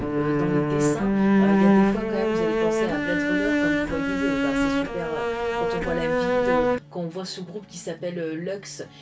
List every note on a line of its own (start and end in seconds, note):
0.00 0.97 D3
0.98 1.93 G3
1.93 2.89 A3
2.89 3.86 D4
3.90 4.85 C#4
4.85 5.82 A#3
5.84 6.78 B3